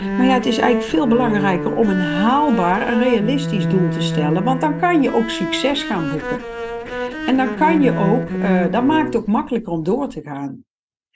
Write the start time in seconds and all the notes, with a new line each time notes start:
0.00 G3
0.42 A3
0.91 D3
1.84 D4
2.30 A#3
2.75 B3
3.20 E3
5.04 E4
5.75 D#4
5.95 C#4
6.20 B3
6.39 A#3
6.89 B3
7.11 D#4
7.35 G#3
7.58 F#3
7.80 E3
8.29 F#3
8.75 B2